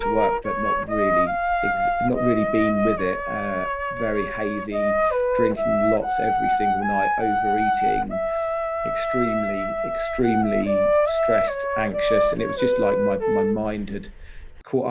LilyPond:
\new Staff \with { instrumentName = "flute" } { \time 4/4 \tempo 4 = 141 ais'4 cis''4 dis''4 f''4~ | f''4 dis''2 cis''4~ | cis''2. dis''4 | b'4 e''4 fis''2 |
gis''4 fis''2 e''4~ | e''1 | fis''8 e''8 d''4 e''4 cis''4 | d''4 cis''8 b'4. a'4 | }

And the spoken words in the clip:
to work, but not really, ex- not really being with it. Uh, very hazy, drinking lots every single night, overeating, extremely, extremely stressed, anxious, and it was just like my my mind had caught